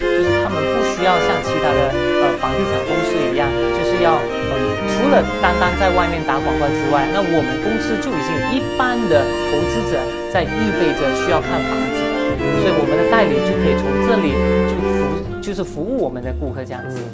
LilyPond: <<
  \new Staff \with { instrumentName = "violin" } { \time 4/4 \tempo 4 = 126 c''8 d''8 dis''4 f''4 dis''4 | d''4 dis''4 f''8 dis''8 d''4~ | d''4 dis''2 f''4~ | f''4 g''2.~ |
g''4 a''4 ais''2~ | ais''2 g''2 | f''2 e''8 d''8 c''4 | d''8 c''8 b'4 c''4 b'4 | }
  \new Staff \with { instrumentName = "violin" } { \time 4/4 gis'8 ais'8 c''4 d''4 c''4 | b'4 c''2 ais'4~ | ais'4. gis'8 ais'4 c''4 | ais'1~ |
ais'4 c''4 d''2~ | d''2 ais'4 dis''4 | e''4 d''8 c''8 b'4 a'4~ | a'4 g'4 a'4 g'4 | }
  \new Staff \with { instrumentName = "viola" } { \time 4/4 f'4 g'4 gis'4 g'4 | f'4 g'4 f'2~ | f'4 dis'2. | d'4 dis'2.~ |
dis'2 f'2~ | f'2 dis'8 f'8 g'4 | c'4 d'4 e'2 | d'1 | }
  \new Staff \with { instrumentName = "cello" } { \time 4/4 f'4 c'4 b4 c'4 | d'4 c'8 ais8 a4 ais4 | ais,4 c'4 g4 gis4 | ais4 dis2 dis'4 |
d'4 c'4 ais2~ | ais2 dis'8 d'8 c'8 ais8 | a2 gis4 a8 g8 | fis4 g4 fis4 g4 | }
>>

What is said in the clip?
就是他们不需要像其他的呃房地产公司一样，就是要嗯，除了单单在外面打广告之外，那我们公司就已经有一般的投资者在预备着需要看房子的，所以我们的代理就可以从这里就服就是服务我们的顾客这样子。